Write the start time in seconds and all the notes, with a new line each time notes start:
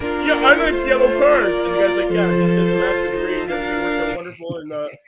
0.00 A#3 D4 F4 A#4
0.68 A3 F4 C5
1.39 A#3 A#4 D5
2.08 F3 A4 C5
2.78 F4
3.14 D#4
3.47 D4 A#4 F5